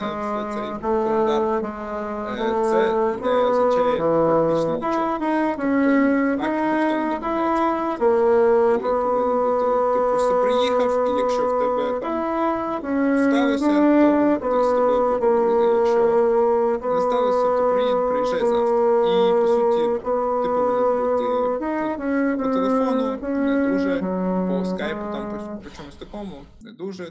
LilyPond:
\new Staff \with { instrumentName = "bassoon" } { \time 4/4 \tempo 4 = 75 gis4 a4 gis4 a4 | b4 e4 e'8 dis'8 cis'4 | dis'4 e'4 ais4 b4~ | b2. e'4 |
cis'4 d'4 b4 ais4~ | ais4 b2 ais4~ | ais4 b2 dis'8 cis'8 | c'4 cis'4 fis4 gis4 | }